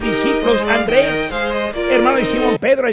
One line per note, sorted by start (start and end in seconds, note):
0.00 0.42 D#4
0.00 0.42 G4
0.00 0.43 A#4
0.00 0.67 D#5
0.42 0.85 G#3
0.42 0.86 G#4
0.42 0.64 C5
0.64 0.85 D5
0.64 0.88 F5
0.87 1.30 D#3
0.87 1.29 A#4
0.87 1.30 D#5
0.87 1.30 G5
1.29 1.71 G#3
1.29 1.72 G#4
1.29 1.73 C5
1.29 1.51 F5
1.51 1.73 D#5
1.71 2.14 A#3
1.71 2.15 F4
1.71 2.38 A#4
1.71 2.16 D5
2.15 2.56 C4
2.15 2.56 D#4
2.15 2.56 D#5
2.38 2.56 A4